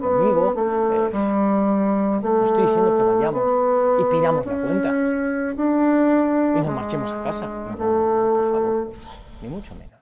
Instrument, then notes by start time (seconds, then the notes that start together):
bassoon
0.00 B3
0.55 A3
1.12 G3
2.22 A3
3.31 B3
4.44 C#4
5.56 D4
6.65 G#3
7.78 A3